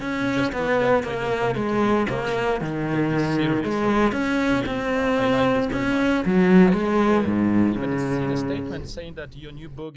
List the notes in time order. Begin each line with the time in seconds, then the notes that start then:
0.00 C#4
0.52 B3
1.03 A#3
1.55 G#3
2.09 A#3
2.61 D#3
3.63 G#3
4.11 C#4
4.66 C4
5.72 C#4
6.25 F#3
6.73 G#3
7.25 G#2
7.75 C#3